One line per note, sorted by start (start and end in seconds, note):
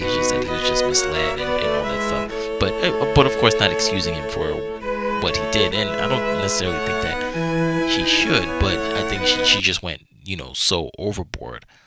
0.00 0.47 B2
0.00 0.45 D#4
0.00 0.45 F#4
0.00 0.45 B4
0.45 0.93 B3
0.45 1.83 F#4
0.45 0.91 B4
0.45 0.90 D#5
0.90 1.38 A#3
0.90 1.37 C#5
0.90 1.13 F#5
1.14 1.37 E5
1.37 1.60 B3
1.37 2.28 B4
1.37 1.82 D5
1.60 1.83 A3
1.82 2.29 G#3
1.82 7.09 E4
1.82 2.28 E5
2.28 4.81 A3
2.28 4.80 A4
2.28 4.81 C#5
4.80 5.24 G#3
4.80 5.25 B4
4.80 5.26 B4
5.24 5.70 A3
5.24 5.72 A4
5.24 5.72 C#5
5.72 6.64 G#3
5.72 6.62 B4
5.72 6.64 E5
6.62 7.09 A3
6.62 7.08 C#5
6.62 7.32 F#5
7.09 7.33 B3
7.09 7.32 D#4
7.09 8.24 B4
7.32 7.79 E3
7.32 9.15 E4
7.32 8.67 G#5
7.79 8.00 E4
8.00 8.23 D#4
8.24 8.46 C#4
8.24 9.15 C#5
8.46 8.69 B3
8.67 9.16 A3
8.67 9.59 F#5
9.15 9.60 B3
9.15 9.60 D#4
9.15 9.60 B4